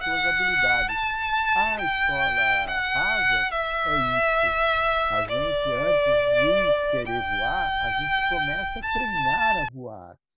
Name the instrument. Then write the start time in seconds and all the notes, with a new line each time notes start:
violin
0.00 F#5
0.88 A5
1.78 G5
2.68 F#5
3.51 E5
5.28 D5
7.05 G5
8.82 A5